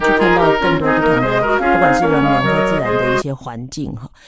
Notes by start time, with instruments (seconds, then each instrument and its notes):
0.00 bassoon D#3, clarinet D#4, oboe G4, flute A#4
0.17 clarinet F4, oboe G#4
0.37 bassoon D#4, clarinet G4, oboe A#4
0.59 bassoon C#4, clarinet F4
0.80 bassoon C4, clarinet D#4, oboe G#4, flute D#5
1.00 bassoon A#3, oboe A#4
1.21 bassoon G#3, clarinet G#4, oboe C5
1.41 clarinet F#4, oboe A#4
1.57 bassoon C#4, clarinet F4, oboe G#4, flute F5
1.79 bassoon C4, clarinet D#4
2.00 bassoon A#3, clarinet C#4, oboe C#5
2.11 flute F#5
2.21 bassoon G#3, flute F5
2.42 bassoon F#3, clarinet A#4, flute D#5
2.82 bassoon G#3, clarinet G#4, oboe C5
3.03 clarinet F#4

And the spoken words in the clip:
去看到更多不同的，不管是人文或自然的一些环境哈。